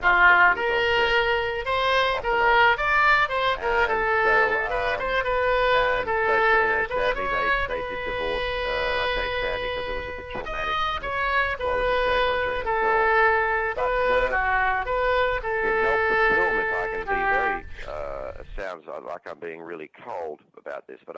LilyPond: \new Staff \with { instrumentName = "oboe" } { \time 4/4 \tempo 4 = 109 f'4 ais'2 c''4 | ais'4 d''4 c''8 ais'8 a'4~ | a'8 b'8 c''8 b'4. a'4~ | a'8 b'8 cis''4 b'2~ |
b'2. dis''4 | cis''4 b'2 a'4~ | a'4 b'4 fis'4 b'4 | a'2. g'4 | }